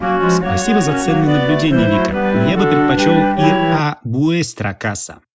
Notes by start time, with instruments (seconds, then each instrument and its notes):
0.00 cello F#3, clarinet A#3 F#4, flute C#4
0.20 cello F3, clarinet G#3
0.40 cello F#3, clarinet A#3 C#5, flute F#4
0.62 cello G#3, clarinet B3
0.84 cello A#3, clarinet C#4
1.05 cello F#3, clarinet A#3
1.24 cello B3, clarinet B3 D5
1.46 clarinet A3
1.69 cello E3, clarinet G3 C5, flute E4
1.89 cello F#3, clarinet A3
2.11 cello G3, clarinet B3 B4, flute D4
2.32 clarinet C4, flute E4
2.53 cello D3, clarinet D4 A4, flute F#4
2.94 cello G3, flute G4, clarinet B4
3.36 cello F#3, clarinet E4 C#5
3.59 cello E3